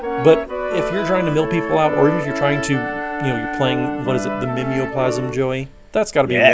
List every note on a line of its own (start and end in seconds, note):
0.00 0.44 A#3
0.00 0.46 C#4
0.00 0.46 C#5
0.00 0.24 F#5
0.24 0.46 E5
0.46 0.69 B3
0.46 0.90 F#4
0.46 1.37 B4
0.46 0.92 D5
0.69 0.91 A3
0.92 1.36 G#3
0.92 1.80 E4
0.92 1.13 E5
1.13 1.36 D5
1.36 1.81 A3
1.36 4.05 A4
1.36 1.80 C#5
1.80 2.26 B3
1.80 2.24 D4
1.80 2.23 D5
2.23 2.69 C#4
2.23 2.68 E4
2.23 2.67 E5
2.69 3.58 D4
2.69 4.47 D4
2.69 4.03 F#5
3.59 4.03 D3
4.03 4.46 G3
4.03 4.46 B4
4.03 4.90 E5
4.46 4.90 A3
4.46 4.92 C#4
4.46 5.35 A4
4.90 5.38 D3
4.90 5.36 F#4
4.90 5.34 D5